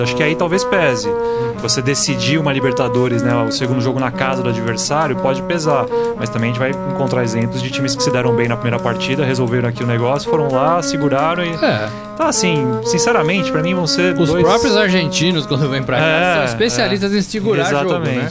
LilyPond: \new Staff \with { instrumentName = "bassoon" } { \time 4/4 \tempo 4 = 117 b,4 b4 ais4 gis4 | fis4 b4 cis'4 cis4 | fis4. gis8 fis4 b8 ais8 | gis4 fis2 cis'8 b8 |
ais8 gis8 fis2 gis4 | ais8 c'8 cis'4 gis2 | a4 ais4 c'4 cis'4 | ais4 fis4 gis4 cis4 | }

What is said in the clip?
Acho que aí talvez pese. Uhum. Você decidir uma Libertadores, né, o segundo jogo na casa do adversário, pode pesar. Mas também a gente vai encontrar exemplos de times que se deram bem na primeira partida, resolveram aqui o negócio, foram lá, seguraram e. É. Então, assim, sinceramente, pra mim vão ser Os dois... próprios argentinos, quando vêm pra cá, É, são especialistas é. em segurar jogo, Exatamente, né?